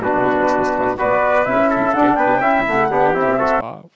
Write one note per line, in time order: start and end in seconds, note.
0.00 0.97 B2
0.00 0.97 D4
0.00 0.98 F#4
0.00 0.97 B4
0.97 1.46 B3
0.97 1.45 F#4
0.97 1.69 B4
0.97 1.45 D5
1.45 1.94 C#4
1.45 1.94 E4
1.45 1.93 E5
1.69 2.18 A4
1.93 2.16 D4
1.93 2.42 D4
1.93 2.15 F#5
2.15 2.39 B3
2.15 2.40 B4
2.15 2.63 G5
2.39 2.63 C#4
2.39 2.90 E4
2.39 2.88 E5
2.67 2.90 A3
2.67 3.17 F#5
2.90 3.14 B3
2.90 3.13 D4
2.90 3.38 G4
3.13 3.61 C4
3.13 3.38 E4
3.13 3.61 E5
3.38 3.61 F#4
3.38 3.61 A4